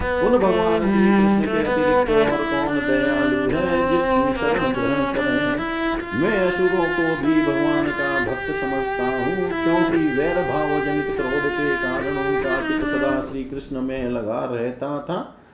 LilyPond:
\new Staff \with { instrumentName = "cello" } { \time 4/4 \tempo 4 = 145 b4 a4 g4. a8 | b4 a8 e'4 d'4.~ | d'8 c'2 ais8 c'8 cis'8~ | cis'8 d'4 e'4 f'4.~ |
f'4. e'4. f'4 | g'2. e'4 | g'2. f'4~ | f'4 g'4 f'8 dis'8 d'4 | }